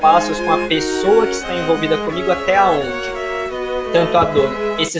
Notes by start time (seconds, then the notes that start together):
0.00 G#3 D#4 C5 G#5
0.37 F4
0.68 D#4 F#4 A#4 F#5
1.07 C#4
1.41 C4 G#4 D#5
1.75 G#3
2.09 C#4 C#5 E5
2.44 B3
2.81 A#3 F#4 F#5
3.15 E5
3.49 B3 B4 D#5
3.85 A3
4.17 G#3 G#4 E5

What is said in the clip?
passos com a pessoa que está envolvida comigo até aonde? Tanto a dona. Esse